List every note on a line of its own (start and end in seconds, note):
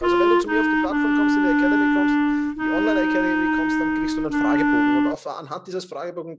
0.01 0.44 F4
0.44 0.87 D#4
0.88 2.56 D4
2.56 4.27 D#4
4.28 5.14 D4